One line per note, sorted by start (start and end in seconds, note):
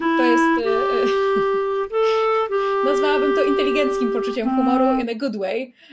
0.00 0.61 E4
0.63 1.89 G4
1.89 2.48 A4
2.48 4.38 G4
4.41 5.04 C4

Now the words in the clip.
To jest. E, e, nazwałabym to inteligenckim poczuciem humoru in a good way.